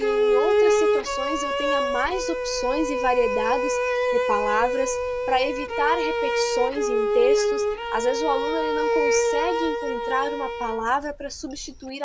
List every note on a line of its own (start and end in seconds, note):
0.00 1.03 G#4
1.04 2.08 C#5
2.10 5.68 B4
5.68 6.71 A#4
6.74 7.77 G#4
7.77 10.87 A#4